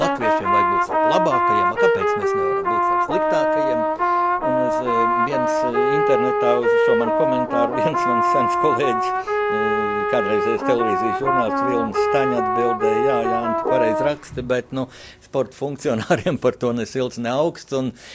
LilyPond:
\new Staff \with { instrumentName = "trombone" } { \time 4/4 \tempo 4 = 136 cis'8 dis'8 f'4 dis'4 f'4 | ais'8 gis'8 g'4 f'4 dis'4~ | dis'4 f'4 dis'4 f'4 | dis'4 gis'2 ais'4 |
dis'4 cis'8 dis'8 f'2 | fis'4 gis'2. | cis'8 fis'4 f'8 cis'4 gis'4 | fis'4 gis'4 fis'8 e'8 dis'4 | }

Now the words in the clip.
latviešiem vajag būt starp labākajiem, kāpēc mēs nevaram būt starp sliktākajiem. Un uz uh, viens uh, internetā uz šo manu komentāru viens mans sens kolēģis, kādreizējais televīzijas žurnālists Vilnis Staņa atbildēja, jā, jā, tu pareizi raksti, bet, nu, sporta funkcionāriem par to ne silts, ne augsts, un,